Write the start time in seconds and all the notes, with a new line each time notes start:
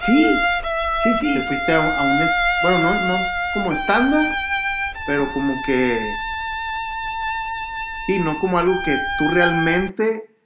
0.00 F5
0.63 E5
1.23 F5
3.70 G5
4.94 A5
8.65 G5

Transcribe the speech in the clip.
Sí, sí, sí. Te fuiste a, a un, bueno, no, no como estándar, pero como que, sí, no como algo que tú realmente